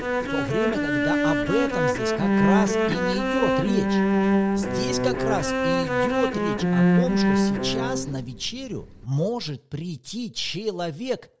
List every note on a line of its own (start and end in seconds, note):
0.00 0.24 B3
0.26 0.48 C#4
0.48 0.73 A3
0.73 1.46 D4
1.47 1.70 C#4
1.70 1.94 B3
1.97 2.19 A3
2.19 2.67 G3
2.67 2.91 A3
2.93 3.16 B3
3.16 3.65 C4
3.65 4.63 G3
4.65 5.14 B2
5.15 5.39 C3
5.40 5.87 C4
5.87 6.10 B3
6.10 6.32 C4
6.32 6.57 G#3
6.61 7.06 F3
7.06 7.55 G3
7.57 8.06 C3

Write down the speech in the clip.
В то время, когда об этом здесь как раз и не идет речь. Здесь как раз и идет речь о том, что сейчас на вечерю может прийти человек